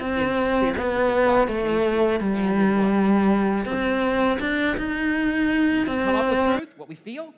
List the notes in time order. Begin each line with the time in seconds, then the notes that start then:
0.00 C4
0.77 B3
1.47 A3
2.20 G3
3.65 C4
4.40 D4
4.77 D#4
5.86 C4